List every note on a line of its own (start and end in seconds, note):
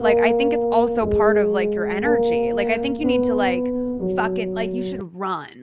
0.00 1.00 A#3
1.04 2.03 G#3
2.03 3.03 A#3
3.03 3.99 B3
3.99 4.99 F#3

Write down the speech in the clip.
Like I think it's also part of like your energy. Like I think you need to like fucking like you should run.